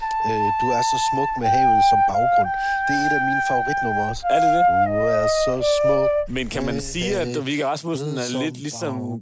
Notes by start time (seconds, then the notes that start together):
0.00 A5
1.41 G5
2.12 F5
2.43 G5
4.22 F5
4.85 D#5
5.58 D5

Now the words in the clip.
øh, Du er så smuk med havet som baggrund. Det er et af mine favoritnumre også. Er det det? Du er så smuk. Men kan man sige, at Viggo Rasmussen er lidt ligesom baggrund.